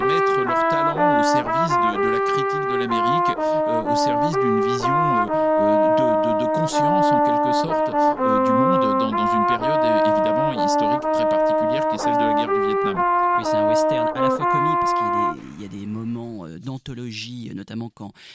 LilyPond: \new Staff \with { instrumentName = "trombone" } { \time 4/4 \tempo 4 = 125 g'4 e'4 d'4 e'8 f'8 | g'2 f'4 dis'4 | d'4 g'4 f'4 dis'4~ | dis'2 d'2 |
dis'8 d'8 c'2 f'4 | dis'2 d'4 dis'4~ | dis'4 d'4 g'4 f'4 | dis'4. c'8 f'2 | }